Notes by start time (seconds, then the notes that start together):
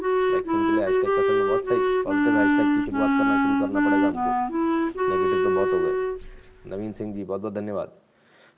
0.00 F#4
0.44 E4
0.83 F#4
1.03 G4
1.63 F#4
2.06 D4
2.88 C#4
3.70 D4
4.12 B3
4.49 E4
4.94 F#4